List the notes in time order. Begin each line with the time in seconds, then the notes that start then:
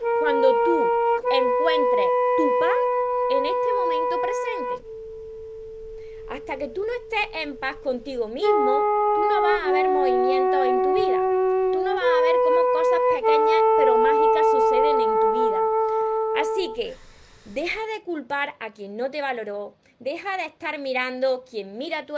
0.00 A#4
1.23 B4
4.79 A4
8.38 G#4
9.59 F#4
12.00 B4
13.20 A4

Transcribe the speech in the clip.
cuando tú encuentres tu paz en este momento presente. Hasta que tú no estés en paz contigo mismo, tú no vas a ver movimientos en tu vida. Tú no vas a ver cómo cosas pequeñas pero mágicas suceden en tu vida. Así que deja de culpar a quien no te valoró, deja de estar mirando quien mira tu